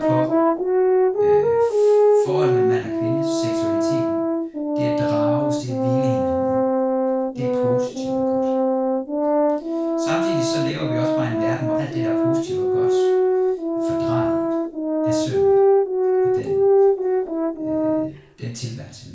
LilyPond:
\new Staff \with { instrumentName = "horn" } { \time 4/4 \tempo 4 = 106 dis'8 e'8 fis'4 gis'8 ais'8 gis'4 | fis'4 e'2. | d'2 c'2~ | c'4 b4 c'2 |
d'4 e'2 dis'4 | e'8 dis'8 e'4 fis'2 | e'2 dis'4 g'4 | fis'4 g'4 fis'8 e'8 dis'4 | }